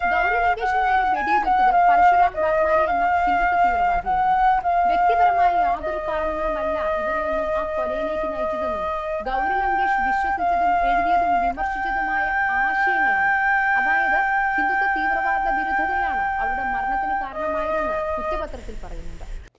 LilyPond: \new Staff \with { instrumentName = "flute" } { \time 4/4 \tempo 4 = 104 f''4 fis''4 gis''8 fis''8 f''4 | dis''4 f''2 fis''4 | f''2 dis''2~ | dis''1 |
g''2 f''2 | g''1~ | g''1~ | g''2 dis''2 | }